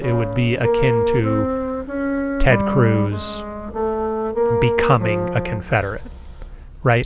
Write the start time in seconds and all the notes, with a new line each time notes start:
0.00 C#3
0.62 A#3
1.22 C4
1.87 C#4
2.48 G3
3.10 G#3
3.73 A3
4.34 A#3
4.99 F3